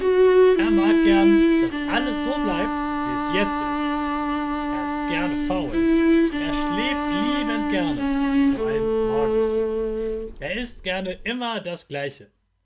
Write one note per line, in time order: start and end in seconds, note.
0.00 0.56 F#4
0.56 1.70 E4
1.71 5.71 D4
5.73 6.30 E4
6.32 7.98 D4
7.98 8.55 C#4
8.56 10.28 A3